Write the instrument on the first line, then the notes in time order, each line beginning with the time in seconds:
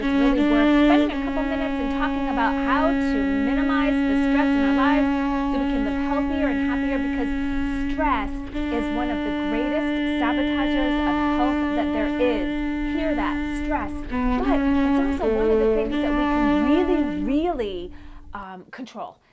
viola
0.00 C#4
0.36 D4
1.11 C#4
8.53 D4
14.10 B3
14.44 C#4
15.22 A3
15.91 D4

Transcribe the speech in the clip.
it's really worth spending a couple minutes and talking about how to minimize the stress in our lives so we can live healthier and happier because stress is one of the greatest sabotagers of health that there is. Hear that stress. But it's also one of the things that we can really, really um, control.